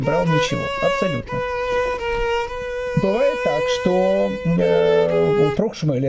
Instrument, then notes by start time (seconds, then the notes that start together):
violin
0.02 A#4
0.26 B4
0.48 C#5
1.27 B4
1.98 A#4
2.47 B4
4.59 A4
5.09 G#4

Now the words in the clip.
брал ничего. Абсолютно. Бывает так, что э, у Прохшмеля